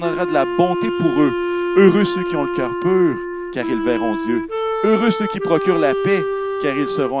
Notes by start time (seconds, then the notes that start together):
0.00 F4
3.58 E4
4.48 A4
5.38 G4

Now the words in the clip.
aura de la bonté pour eux. Heureux ceux qui ont le cœur pur, car ils verront Dieu. Heureux ceux qui procurent la paix, car ils seront